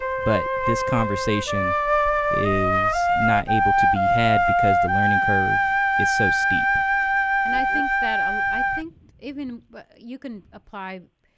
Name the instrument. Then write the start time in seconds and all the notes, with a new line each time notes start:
flute
0.00 C5
1.46 D5
2.43 D#5
2.92 F5
3.47 G5
3.95 F5
4.87 G5